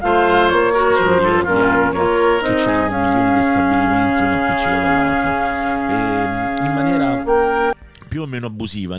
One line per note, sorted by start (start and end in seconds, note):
0.00 0.51 A3
0.00 0.73 F4
0.00 0.73 C5
0.00 0.48 F5
0.49 0.98 A#3
0.49 0.95 C#5
0.73 1.22 F#4
0.73 1.21 A#4
0.95 1.46 F3
0.95 1.43 C5
1.22 1.46 F4
1.22 1.43 A4
1.43 1.94 A#2
1.43 1.94 C#4
1.43 1.92 F4
1.43 1.92 A#4
1.92 2.41 A#3
1.92 2.40 F4
1.92 2.66 A#4
1.92 2.41 C#5
2.40 2.89 C4
2.40 2.89 D#4
2.40 2.90 D#5
2.66 7.26 G#4
2.89 3.85 C#4
2.89 7.73 C#4
2.89 7.26 F5
3.88 6.73 C#3
6.73 7.22 C#4
7.25 7.73 A#3
7.25 7.73 A#4
7.25 7.73 G5